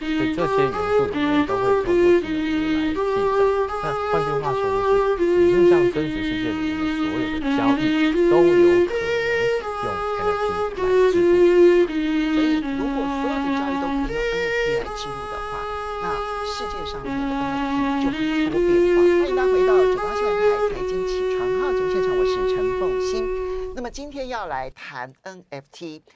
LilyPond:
\new Staff \with { instrumentName = "viola" } { \time 4/4 \tempo 4 = 81 dis'8 g'8 gis'8 d'8 g'8 f'8 dis'4 | g'4 gis'4 g'4 f'4 | dis'2 cis'8 dis'8 f'4 | ais'4 gis'4. fis'8 f'4 |
dis'4 cis'2 ais'4 | gis'2. cis'4~ | cis'8 dis'8 f'4 fis'4 gis'4 | fis'1 | }